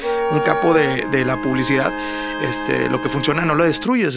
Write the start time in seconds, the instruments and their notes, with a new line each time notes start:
0.00 bassoon A#3, clarinet A#4, oboe C#5, flute G5
0.95 bassoon G#3, clarinet D#4, oboe C5, flute G#5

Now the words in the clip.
un, capo de, de, la publicidad. Este, lo que funciona no lo destruyes.